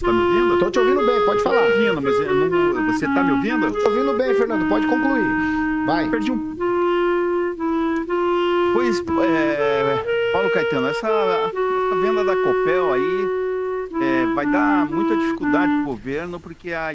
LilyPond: \new Staff \with { instrumentName = "clarinet" } { \time 4/4 \tempo 4 = 121 f'4. fis'8 gis'4 ais'4 | gis'8 fis'8 f'8 dis'8 cis'4 dis'8 gis'8~ | gis'8 g'8 dis'2.~ | dis'4~ dis'16 f'2 e'8.~ |
e'16 f'2 e'4 a'8.~ | a'16 ais'2 a'4 fis'8.~ | fis'1 | e'4 d'4 e'4 d'4 | }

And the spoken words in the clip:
está me ouvindo? Estou te ouvindo bem, pode falar. Estou te ouvindo, mas não... você está me ouvindo? Estou te ouvindo bem, Fernando. Pode concluir. Vai. Perdi um... Pois, é... Paulo Caetano, essa, essa venda da Copel aí é, vai dar muita dificuldade para o governo, porque a